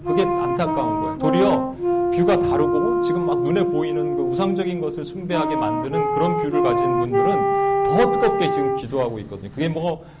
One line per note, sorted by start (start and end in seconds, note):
0.00 0.59 F4
0.60 1.16 D#4
1.16 1.75 C4
1.75 5.27 F4
5.27 5.86 D#4
5.88 6.47 G#4
6.48 7.06 F4
7.07 8.84 G4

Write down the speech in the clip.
그게 안타까운 거예요. 도리어 view가 다르고 지금 막 눈에 보이는 그 우상적인 것을 숭배하게 만드는 그런 view를 가진 분들은 더 뜨겁게 지금 기도하고 있거든요. 그게 뭐,